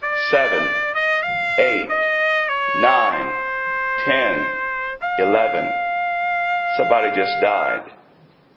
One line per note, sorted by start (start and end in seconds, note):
0.02 0.94 D5
0.94 1.22 D#5
1.22 1.84 F5
1.88 2.48 D#5
2.48 3.11 C#5
3.11 4.99 C5
5.01 7.80 F5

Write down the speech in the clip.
seven, eight, nine, ten, eleven. Somebody just died.